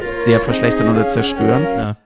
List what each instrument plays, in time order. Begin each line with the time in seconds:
0.00 tuba A#3, cello F4, viola A#4, flute C#5
0.45 tuba C4, cello D#4, viola G#4, flute D#5
0.92 tuba C#4, cello C#4, flute F5
1.16 flute F#5
1.29 flute G#5
1.36 tuba F#3, viola A#4, flute F#5
1.62 flute F5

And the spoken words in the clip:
sehr verschlechtern oder zerstören. Ja.